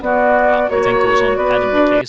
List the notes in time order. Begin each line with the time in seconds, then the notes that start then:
0.00 B3 F#4 D5
0.68 A#3 F#4 C#5
1.36 B3 B4 D5
1.71 D4